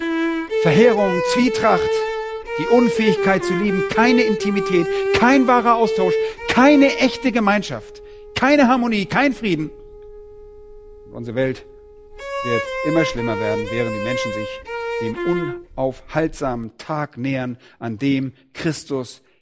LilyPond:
\new Staff \with { instrumentName = "violin" } { \time 4/4 \tempo 4 = 123 e'4 a'4 b'4 a'4~ | a'4 ais'4 a'8 g'8 f'8 g'8 | a'4 g'2. | a'4 ais'2 gis'4~ |
gis'1~ | gis'1~ | gis'4 cis''4 c''4 ais'4 | c''2 ais'4 f'4 | }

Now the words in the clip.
Verheerung, Zwietracht, die Unfähigkeit zu lieben, keine Intimität, kein wahrer Austausch, keine echte Gemeinschaft, keine Harmonie, kein Frieden. Und unsere Welt wird immer schlimmer werden, während die Menschen sich dem unaufhaltsamen Tag nähern, an dem Christus